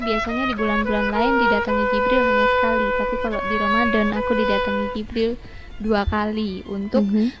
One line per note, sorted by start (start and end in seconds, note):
0.00 0.28 E5
0.28 0.55 D#5
0.57 0.84 C#5
0.85 1.12 B4
1.14 1.67 A#4
1.67 3.31 B4
3.31 4.13 C#5
4.14 4.97 B4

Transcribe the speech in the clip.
biasanya di bulan-bulan lain didatangi Jibril hanya sekali, tapi kalau di Ramadan aku didatangi Jibril dua kali untuk mm -hmm.